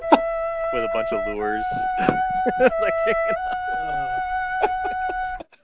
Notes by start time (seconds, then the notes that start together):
0.00 E5
1.38 F#5
2.69 E5
3.36 F#5